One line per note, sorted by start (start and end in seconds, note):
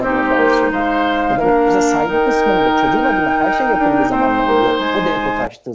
0.00 0.34 C4
0.00 1.39 D#4
0.00 0.71 G4
0.00 0.71 C5
0.36 0.70 A#3
0.71 1.39 G#3
0.71 1.39 C5
0.71 2.08 F5
1.39 2.07 A#3
1.39 2.05 D4
1.39 4.11 A#4
2.05 3.40 D#3
2.05 5.46 D#4
2.05 4.79 G5
3.40 3.74 D#4
3.79 4.09 D4
4.09 4.43 C4
4.09 5.47 C5
4.47 4.79 A#3
4.79 5.47 G#3
4.79 5.47 G#5